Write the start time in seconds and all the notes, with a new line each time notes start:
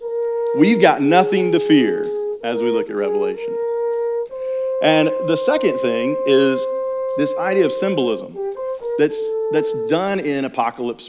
0.00 A#4
0.95 G#4
2.40 A#4
2.87 G#4
3.34 A#4
4.29 C5
8.34 G4
8.55 C5
8.81 A#4
9.08 A4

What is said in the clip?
We've got nothing to fear as we look at Revelation. And the second thing is this idea of symbolism that's, that's done in apocalypse